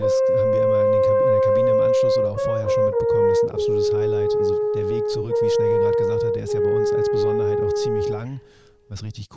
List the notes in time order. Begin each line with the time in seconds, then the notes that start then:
0.00 C5
2.34 C#5
2.65 C5
2.92 A#4
3.53 G#4
5.28 A#4
6.45 G#4